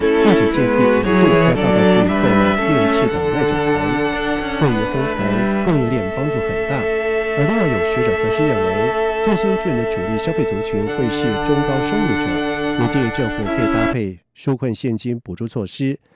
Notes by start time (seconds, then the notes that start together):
0.00 A3 C#4 E4 A4
0.52 G#3 B3 B4
0.80 F#4
1.03 F#3 E4 G#4 C#5
1.30 E3
1.54 F#3 D4 A4 D5
2.07 G3 B4 E5
2.56 A3 C#4 A4
3.07 D3 D4 F#5
4.12 D4
4.39 C#4
4.63 B3 B4
4.91 A3
5.16 G3 E5
5.69 A3 C#4 A4
10.85 D3 D4 F#5
12.91 D4
13.45 C#4 E4 E5